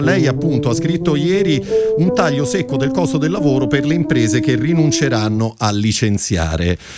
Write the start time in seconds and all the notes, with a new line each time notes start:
0.02 C3
0.35 D3
0.68 E3
0.99 F3
1.32 G3
1.68 A3
2.05 B3
2.68 C4
3.37 D4
4.03 D#4
4.70 E4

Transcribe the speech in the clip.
Lei appunto ha scritto ieri un taglio secco del costo del lavoro per le imprese che rinunceranno a licenziare.